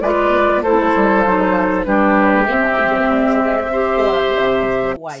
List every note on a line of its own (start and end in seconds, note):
0.00 0.61 G#3
0.00 0.64 F4
0.00 0.62 B4
0.00 0.62 D5
0.61 0.92 A3
0.61 1.25 E4
0.61 1.86 A4
0.61 1.84 C5
0.94 1.25 G3
1.25 1.86 F#3
1.25 1.84 D#4
1.84 2.47 G3
1.84 2.46 D4
1.84 3.71 G4
1.84 2.46 B4
2.47 4.33 C4
2.47 3.72 C4
2.47 4.96 E5
3.71 4.96 G4
3.71 4.95 C5
4.36 4.96 C3